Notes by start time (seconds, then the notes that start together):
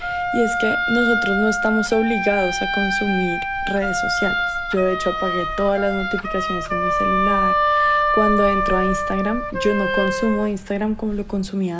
0.00 F5
1.90 G5
3.81 F5
4.76 D#5
5.74 F5
6.23 D#5
6.69 D5
9.53 C5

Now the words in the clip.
y es que nosotros no estamos obligados a consumir redes sociales. Yo de hecho apagué todas las notificaciones en mi celular, cuando entro a Instagram, yo no consumo Instagram como lo consumía